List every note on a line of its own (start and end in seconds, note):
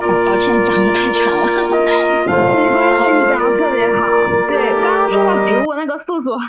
0.00 1.12 A#2
0.00 4.49 F4
0.00 2.25 A#4
0.00 1.70 D5
1.12 2.25 A#3
1.71 2.27 D#5
2.26 3.39 A3
2.26 3.37 C5
2.26 3.38 F5
3.37 4.53 A#3
3.37 5.63 A#4
3.37 5.08 D5
4.49 5.09 A3
4.49 5.62 G4
5.09 5.65 G3
5.09 5.65 D#5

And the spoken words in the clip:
啊，抱歉， 讲的太长了。没关系，你讲的特别好。对，刚刚说到植物，那个素素，